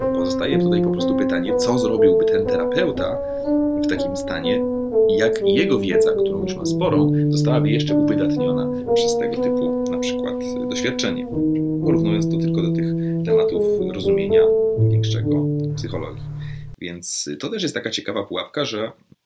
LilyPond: \new Staff \with { instrumentName = "tuba" } { \time 4/4 \tempo 4 = 122 c'4 f4 c'4 b4 | a4 b4 cis'4 d'4 | cis'4 b4 a4 g4 | a8 g8 fis8 e8 d2 |
d'4 b4 ais4 b4~ | b2. dis4 | e2. a8 gis8 | fis8 g8 a4 a,4 d4 | }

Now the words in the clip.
Pozostaje tutaj po prostu pytanie, co zrobiłby ten terapeuta w takim stanie, jak jego wiedza, którą już ma sporą, zostałaby jeszcze uwydatniona przez tego typu na przykład doświadczenie. Porównując to tylko do tych tematów rozumienia większego psychologii. Więc to też jest taka ciekawa pułapka, że